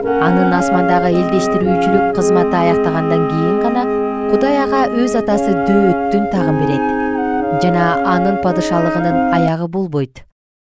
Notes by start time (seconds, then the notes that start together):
0.00 A#3 C#4 A#4 F#5
0.29 C4
0.55 C#4 G#4 F5
1.10 G#3 C4 D#5
1.33 F#3
1.61 F3 C#4 F5
1.89 F#3
2.12 G#3 C4 D#5
5.28 C#4 F5
6.34 C4 D#4 G#5
7.16 F#5
7.39 C#4 F5
7.91 C#4
8.43 D#4 D#5
8.98 F5
9.10 C4